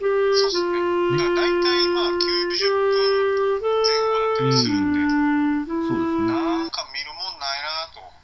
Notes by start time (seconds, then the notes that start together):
0.00 G4
0.51 F4
2.59 G4
3.61 A4
4.64 D4
5.65 E4